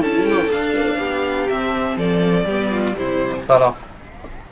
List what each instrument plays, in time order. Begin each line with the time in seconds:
0.00 cello C#4, viola E4, violin A4 A5
0.25 violin G5
0.51 viola D4, cello D4, violin F5
0.98 cello B3, violin G4
1.48 viola C4, cello C4, violin E5
1.96 cello F3, violin A4 D5
2.45 cello G3, viola B3, violin G4
2.71 violin F4
2.95 cello C3, viola G3, violin E4 C5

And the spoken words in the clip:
بیفته. سلام.